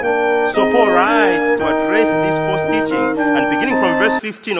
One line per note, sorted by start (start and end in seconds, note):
0.00 0.52 A#3
0.00 0.53 D4
0.00 0.53 A#4
0.00 0.53 G5
0.53 1.05 C4
0.53 1.05 D#4
0.53 1.05 G#4
0.53 1.05 D#5
1.05 1.59 A#3
1.05 1.57 D4
1.05 3.69 A#4
1.05 1.58 G#5
1.59 2.89 D#4
1.59 2.09 D#4
1.59 2.89 G5
2.09 2.61 D#3
2.65 3.16 D#4
2.89 3.14 C4
2.89 3.16 F5
3.14 3.66 D4
3.14 3.68 D4
3.14 3.69 G5
3.69 4.19 C4
3.69 4.19 D#4
3.69 4.19 C5
3.69 4.19 A5